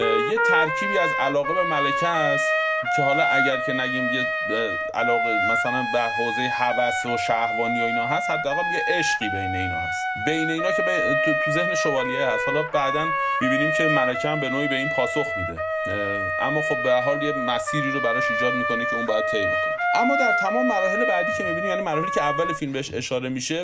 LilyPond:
\new Staff \with { instrumentName = "trumpet" } { \time 4/4 \tempo 4 = 85 gis'8 ais'8 c''4 cis''4 dis''4 | f''4 dis''2 f''4 | gis''4. fis''8 f''2 | gis''4 fis''2 dis''4~ |
dis''4 b'4 cis''4 dis''4 | e''2 dis''2~ | dis''4 d''2 dis''4 | f''4 dis''2 cis''4 | }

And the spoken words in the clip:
یه ترکیبی از علاقه به ملکه است. که حالا اگر که نگیم یه علاقه مثلا به حوزه هوس و شهوانی و اینا هست حداقل یه عشقی بین اینا هست. بین اینا که تو, ذهن شوالیه هست. حالا بعدا می‌بینیم که ملکه هم به نوعی به این پاسخ میده. اما خب به حال یه مسیری رو براش ایجاد می‌کنه که اون باید طی بکنه. اما در تمام مراحل بعدی که می‌بینیم یعنی مراحلی که اول فیلم بهش اشاره میشه